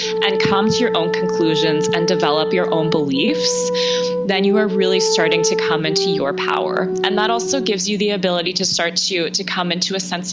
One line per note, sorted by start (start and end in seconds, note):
0.00 3.12 A4
3.13 4.30 B4
4.30 4.67 G4
4.67 5.83 A4
5.83 6.22 G4
6.24 7.80 F#4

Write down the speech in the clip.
and come to your own conclusions and develop your own beliefs, then you are really starting to come into your power. And that also gives you the ability to start to, to come into a sense